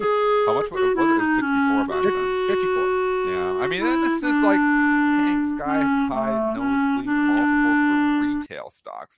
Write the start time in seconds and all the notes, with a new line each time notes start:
0.00 G#4
0.73 F#4
0.95 E4
1.18 D#4
1.40 C#4
1.88 F#4
3.76 E4
4.20 D4
5.64 C#4
6.11 A3
6.56 C#4
7.03 D4